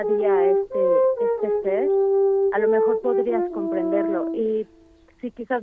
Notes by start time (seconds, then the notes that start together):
0.00 G#4
0.19 G4
0.70 C5
1.17 A#4
1.38 G#4
1.62 G4
2.55 A4
3.03 G4
3.27 F4
3.49 E4